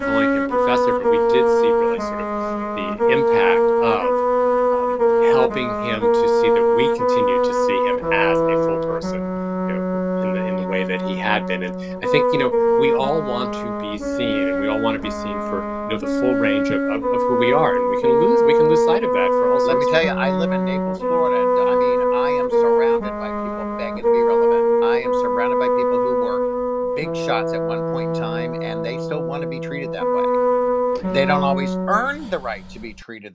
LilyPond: \new Staff \with { instrumentName = "bassoon" } { \time 4/4 \tempo 4 = 60 cis'8 b8 ais4 gis4 ais4 | b4 ais8 gis8 ais4 b4 | e4 fis2. | b8 ais8 gis4 cis'4 gis4 |
cis'4 b4 ais4 b4 | fis4 b4. ais8 gis4 | ais4 b2 e4~ | e2 b4 fis4 | }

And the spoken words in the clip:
calling him professor, but we did see really sort of the impact of um, helping him to see that we continue to see him as a full person you know in the in the way that he had been. And i think you know we all want to be seen and we all want to be seen for you know the full range of, of, of who we are. And we can lose we can lose sight of that for all let me tell you i live in naples florida. I mean i am surrounded by people begging to be relevant. I am surrounded by people who were big shots at one point in time and they still want to be treated that way. They don't always earn the right to be treated